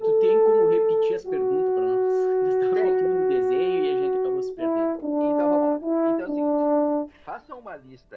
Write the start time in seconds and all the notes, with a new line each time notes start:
0.00 A4
1.24 F#4
4.57 E4
5.02 D4
5.81 E4
6.27 D4